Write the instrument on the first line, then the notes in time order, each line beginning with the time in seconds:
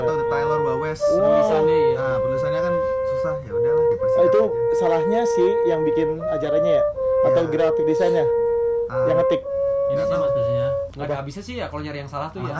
horn
0.00 A#4
0.99 D5
1.49 A#4
1.95 C5
3.50 A#4
3.98 C5
4.47 A#4
6.19 D#5
6.45 D5
6.94 C5
7.45 A#4
8.91 C5
9.42 C#5